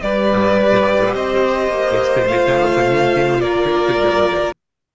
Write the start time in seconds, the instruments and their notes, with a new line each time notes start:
0.00 cello G3, viola G4, violin B4 D5
1.14 cello C4, violin C5 D#5
1.67 cello A#3
2.26 cello A3, viola F4, violin F5
3.39 cello A#3, violin A#4 D5